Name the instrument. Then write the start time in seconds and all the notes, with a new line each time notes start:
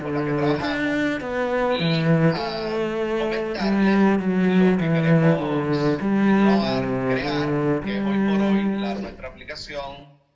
cello
0.00 D3
0.61 D4
1.20 B3
1.79 E3
2.36 A3
3.59 G3
4.19 F#3
4.80 E3
5.38 D3
6.01 G3
6.61 C3
7.22 D3
7.83 G3